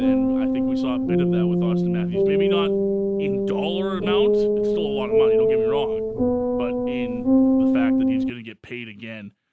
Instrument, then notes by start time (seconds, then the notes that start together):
tuba
0.00 C4
1.07 F3
2.12 G3
4.01 G#3
5.08 A3
6.18 B3
7.24 C4